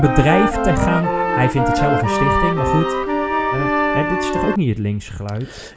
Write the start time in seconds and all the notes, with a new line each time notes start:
0.00 C4 D#4 D#5 G5
0.26 A#3 D4 D5
0.50 A3 C4 C5 F5
0.74 G3 A#4 D#5
1.01 F3 F4 A4 A5
1.27 D#4
1.53 A#3 D4 A#4 F5
1.77 A3 C5
2.02 G3 G4 D5 A#5
2.54 C4 D#5 A5
2.83 A#5
2.92 B5
3.05 D4 D5 A#5
3.29 D#4
3.56 D4 A5
4.06 F#4
4.33 C5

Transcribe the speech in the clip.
bedrijf te gaan? Hij vindt het zelf een stichting, maar goed. eh, hè, dit is toch ook niet het linkse geluid?